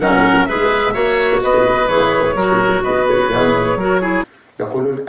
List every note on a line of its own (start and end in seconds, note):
0.00 0.48 F#3
0.00 0.48 C#4
0.00 0.48 A#4
0.00 0.45 F#5
0.45 0.94 G#3
0.45 0.93 G#4
0.45 0.93 B4
0.45 1.39 E5
0.93 1.42 A#3
0.93 1.87 F#4
0.93 1.40 C#5
1.42 1.87 B3
1.42 2.35 B4
1.42 1.87 D#5
1.87 2.35 E3
1.87 2.35 G#4
1.87 2.82 C#5
2.35 2.82 F#3
2.35 3.32 F#4
2.35 2.82 A#4
2.83 3.30 B3
2.83 3.77 B4
2.83 3.06 D#5
3.07 4.24 C#5
3.32 3.75 E3
3.32 3.79 G#4
3.75 4.23 F#3
3.75 4.01 F#4
3.75 4.01 A#4
4.01 4.24 E4
4.01 4.24 G#4